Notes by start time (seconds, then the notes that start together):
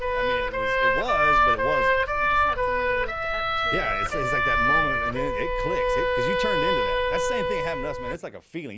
0.00 B4
0.52 C5
1.07 D5
1.57 C5
2.06 D5
2.56 B4
3.06 E5
4.10 D5
5.14 B4